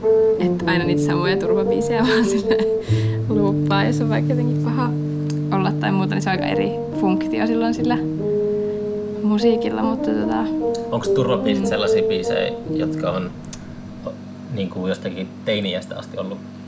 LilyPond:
\new Staff \with { instrumentName = "tuba" } { \time 4/4 \tempo 4 = 147 a4 f8 e8 d4 g8 a8 | ais4 a8 g8 a4 a,4 | d1~ | d2.~ d8 d'8 |
ais4 dis'2 dis4 | gis2. ais4 | c'8 d'8 dis'4 ais4 g4 | c'8 ais8 a4 ais4 dis4 | }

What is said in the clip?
aina niitä samoja turvabiisejä vaan silleen luuppaa, jos on vaikka jotenkin paha olla tai muuta, niin se on aika eri funktio silloin sillä musiikilla, mutta tota... Onko turvabiisit mm. sellaisia biisejä, jotka on niin kuin jostakin teiniästä asti ollut